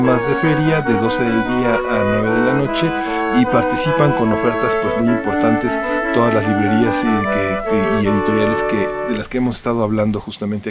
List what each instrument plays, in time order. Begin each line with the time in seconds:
0.00 bassoon A#3, clarinet E4, oboe C#5, flute G#5
0.21 clarinet C#4, flute F#5
0.41 bassoon B3, clarinet D#4
0.62 bassoon G#3, oboe B4
0.81 bassoon A#3, clarinet C#4, oboe F#4
1.02 bassoon B3, clarinet D#4, oboe B4
1.23 bassoon C#4, clarinet E4
1.43 bassoon D#4, clarinet F#4
1.62 bassoon B3, oboe A#4
1.82 oboe B4, flute D#5
2.22 bassoon A3, clarinet D#4, oboe F#4, flute B4
2.63 bassoon G#3, clarinet E4, oboe B4, flute E5
2.84 flute F#5
3.03 bassoon A3, oboe C#5
3.43 bassoon B3, clarinet D#4, oboe B4
3.82 bassoon E3, clarinet E4, flute G#5
4.04 flute F#5
4.22 bassoon A3, oboe C#5, flute E5
4.65 clarinet A4
4.83 bassoon B3
5.03 bassoon C#4, clarinet E4, oboe A4
5.21 clarinet D4, bassoon D4, flute F#5
5.62 bassoon A3, clarinet C#4, flute E5
5.81 bassoon B3, clarinet D4
6.01 bassoon C#4, clarinet E4
6.23 bassoon A3, clarinet C#4
6.41 bassoon D4, clarinet D4, flute F#5
6.65 bassoon C#4
6.81 bassoon B3, oboe D5, flute G5
7.02 bassoon A3, flute F#5
7.22 bassoon G3, clarinet B4, flute E5
7.64 bassoon A3, clarinet A4, oboe C#5
7.82 clarinet G4
8.02 bassoon D3, clarinet F#4, oboe A4, flute D5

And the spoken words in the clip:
más de feria, de 12 del día a 9 de la noche, y participan con ofertas pues muy importantes todas las librerías y, que, y editoriales que, de las que hemos estado hablando justamente